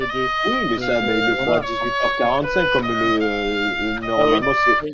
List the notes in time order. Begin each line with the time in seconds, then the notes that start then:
0.00 D#5
0.81 F5
1.61 C#5
2.43 B4
2.82 D#5
3.20 F5
4.02 D#5
4.41 D5